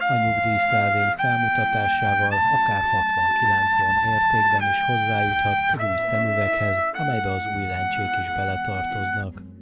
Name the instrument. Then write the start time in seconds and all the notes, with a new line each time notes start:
trumpet
0.00 F5
1.17 G5
2.31 A5
4.60 G5
5.78 E5
6.94 F#5